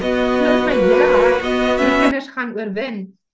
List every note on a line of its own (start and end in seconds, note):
0.00 0.71 B3
0.00 0.72 B3
0.00 2.11 F#4
0.00 0.70 D#5
0.70 1.43 F#3
0.70 1.40 A#3
0.70 1.41 B4
1.40 2.11 B3
1.40 1.77 B3
1.40 1.77 D#5
1.77 2.11 C#4
1.77 2.11 E5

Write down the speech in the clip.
Ek glo met my hele hart hierdie kinders gaan oorwin